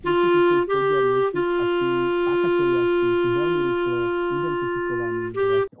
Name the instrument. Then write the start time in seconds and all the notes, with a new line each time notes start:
clarinet
0.04 F4
0.67 G4
1.32 F4
5.34 G4